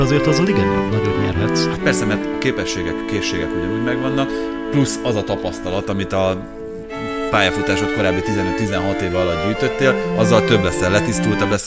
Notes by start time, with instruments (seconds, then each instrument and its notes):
0.00 cello C3, viola E4, violin G4 C5
0.43 cello G3, viola D4, violin B4
0.89 cello D3, violin F#4 A4
1.11 viola C4
1.32 cello E3, viola B3, violin E4 G4
1.77 cello F#3, viola A3, violin D4 F#4
2.02 cello G3
2.20 cello A3, violin E4
2.67 violin C#4
6.89 viola C#4, violin A4 E5
7.32 cello D4, viola D4, violin F#5
8.10 violin G5
8.21 cello C#4, viola E4, violin A5
8.65 cello D4, viola D4, violin F5
8.90 viola E4
9.09 cello A#3, viola F4, violin D5
9.32 viola G4
9.54 cello A3, viola A4, violin C5
9.79 cello G3
10.03 cello F3
10.20 viola G4, violin G5
10.43 cello E3
10.67 cello D3, viola F4, violin A5
10.88 cello E3, viola E4
11.10 cello F3, viola D4, violin G5
11.32 cello G3, violin B4